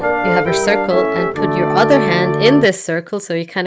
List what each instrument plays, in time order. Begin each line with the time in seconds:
0.00 tuba A#3, trombone D4, horn D5, trumpet F5
0.23 tuba A3, horn C5
0.43 tuba G3, trombone E4, horn A#4, trumpet G5
0.66 trombone D4, trumpet F5
0.89 tuba A3, trombone C#4, horn E4, trumpet E5
1.14 horn G4
1.34 tuba D3, trombone A3, horn F#4, trumpet D5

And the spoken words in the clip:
you have a circle, and put your other hand in this circle, so you kind